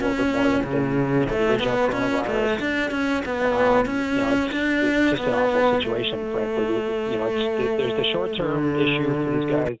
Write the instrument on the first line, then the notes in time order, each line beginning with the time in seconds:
cello
0.00 C#4
0.63 C#3
1.29 A3
1.59 B3
1.92 C#4
2.27 A3
2.59 D4
2.91 C#4
3.25 B3
3.85 C#4
4.51 D4
5.17 B3
5.82 A3
8.38 D3